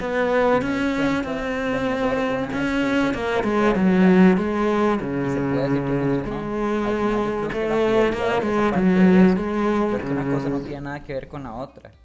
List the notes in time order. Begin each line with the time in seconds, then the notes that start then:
0.00 B3
0.61 C#4
1.23 C4
2.52 C#4
3.14 A#3
3.43 G#3
3.75 F#3
4.37 G#3
5.00 C#3
6.24 G#3
7.52 A3
8.12 A#3
8.42 G#3
8.74 F#3
9.36 G#3
10.01 C#3